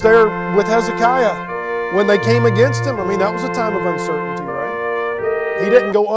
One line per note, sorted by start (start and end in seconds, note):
0.00 1.48 F3
0.00 5.17 F4
0.00 1.47 A4
0.00 1.47 C5
1.47 2.20 A#3
1.47 2.95 A#4
1.47 2.95 D5
2.20 2.94 A#2
2.95 4.44 F3
2.95 4.43 A4
2.95 4.44 C5
4.44 5.18 A#3
4.44 5.92 A#4
4.44 5.20 D5
5.17 5.55 A3
5.17 5.91 G4
5.17 5.93 D#5
5.55 5.92 G3